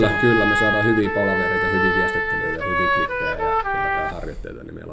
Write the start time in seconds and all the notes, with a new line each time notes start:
0.00 G#4
1.03 A4
2.59 C#5
3.08 B4
3.38 A4
3.63 G4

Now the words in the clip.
kyllä, kyllä. Me saadaan hyviä palavereita, hyviä viestittelyitä ja hyviä klippejä ja, ja, ja harjoitteita, niin meillä